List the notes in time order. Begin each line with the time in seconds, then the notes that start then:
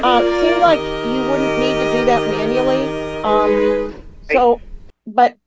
0.00 A#3 F4 A#4 D5
0.66 D#3 G4 D#5
3.24 G#3 D#4 G#4 B4